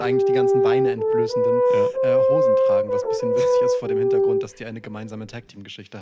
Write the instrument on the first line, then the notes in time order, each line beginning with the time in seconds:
horn
0.00 G4
0.97 A4
1.29 B4
1.94 C5
2.86 B4
3.04 A4
3.19 B4
3.84 G4